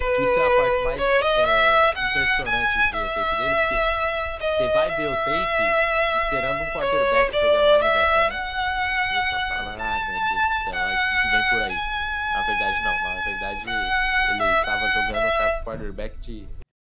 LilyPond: \new Staff \with { instrumentName = "violin" } { \time 4/4 \tempo 4 = 123 b'2 cis''8 dis''8 e''4 | fis''4 gis''4 e''2~ | e''4 dis''4 e''2~ | e''2 cis''4 d''4 |
e''4 fis''2. | a''2 fis''2 | gis''1 | fis''4. e''8 fis''4 e''4 | }